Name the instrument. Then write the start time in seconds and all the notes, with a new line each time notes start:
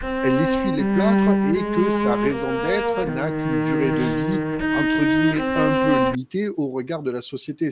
cello
0.02 C4
0.78 G3
1.54 G#3
2.30 A#3
3.07 D#3
4.59 D#4
5.37 C4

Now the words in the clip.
elle essuie les plâtres et que sa raison d'être n'a qu'une durée de vie entre guillemets un peu limitée au regard de la société.